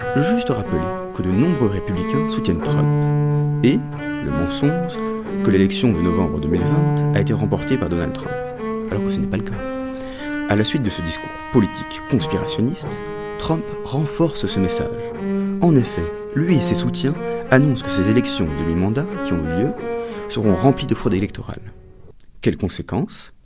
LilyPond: \new Staff \with { instrumentName = "double bass" } { \time 4/4 \tempo 4 = 91 b4 fis4 gis4 a4 | d2 d'8 cis'8 b8 a8 | g4 a4 d4. d'8 | c'8 b8 a8 g4 c'4 d'8~ |
d'8 dis'2 dis4 gis8~ | gis2 ais4 g4 | gis4 f4 ais8 c'8 cis'4 | gis4 cis'8 b8 ais8 gis8 fis4 | }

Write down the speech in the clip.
juste rappeler que de nombreux républicains soutiennent Trump et le mensonge que l'élection de novembre 2020 a été remportée par Donald Trump, alors que ce n'est pas le cas. À la suite de ce discours politique conspirationniste, Trump renforce ce message. En effet, lui et ses soutiens annoncent que ces élections de mi-mandat qui ont eu lieu seront remplies de fraude électorale. Quelles conséquences?